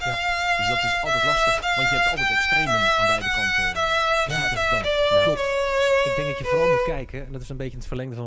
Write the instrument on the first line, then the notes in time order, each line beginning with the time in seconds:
violin
0.00 F5
1.05 E5
1.62 F5
2.16 G5
2.66 E5
3.20 F#5
3.75 E5
4.30 F#5
4.56 E5
4.83 D5
5.35 C#5
6.43 B4